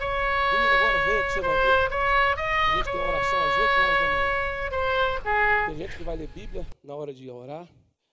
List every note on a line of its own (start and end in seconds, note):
0.00 1.42 C#5
1.42 1.89 C5
1.90 2.36 C#5
2.36 2.84 D#5
2.85 4.71 C#5
4.71 5.18 C5
5.24 5.72 G#4